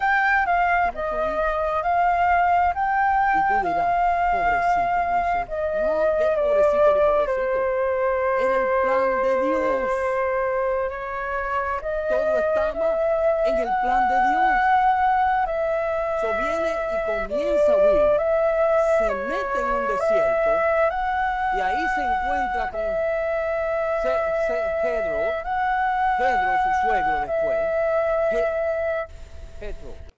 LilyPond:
\new Staff \with { instrumentName = "flute" } { \time 4/4 \tempo 4 = 66 g''8 f''8 dis''4 f''4 g''4 | f''2 dis''4 d''4 | c''1 | cis''4 dis''4 e''4 fis''4~ |
fis''4 e''2 d''4 | e''4 cis''4 e''4 fis''4~ | fis''4 e''2. | fis''2 e''2 | }